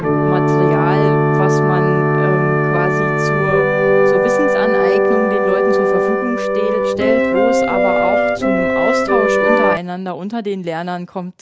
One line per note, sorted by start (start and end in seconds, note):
0.00 3.48 D3
0.00 3.49 A3
0.00 3.50 F#4
0.00 6.99 D5
3.48 6.97 G3
3.48 6.28 B3
3.48 6.31 G4
6.28 9.42 G4
6.28 6.99 B4
6.98 7.68 C4
6.98 7.68 C5
6.98 7.34 E5
7.34 8.39 F5
7.68 8.37 B3
7.68 8.40 D5
8.40 9.06 C4
8.40 9.08 C5
8.40 9.07 E5
9.06 9.75 G3
9.06 9.77 B4
9.06 9.77 D5
9.42 9.76 D4